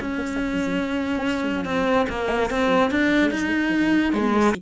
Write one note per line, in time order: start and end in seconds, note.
0.00 1.64 C#4
1.64 2.06 C4
2.09 2.50 A#3
2.50 2.91 C4
2.91 3.31 D4
3.31 4.12 D#4
4.12 4.54 G#3